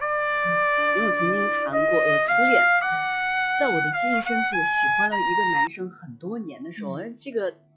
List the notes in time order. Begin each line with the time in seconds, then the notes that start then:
0.00 D5
1.72 D#5
2.27 F5
2.81 F#5
3.93 F5
4.25 F#5
4.52 G#5
5.11 A#5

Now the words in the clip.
嗯，因为我曾经谈过呃初恋，在我的记忆深处喜欢了一个男生很多年的时候，这个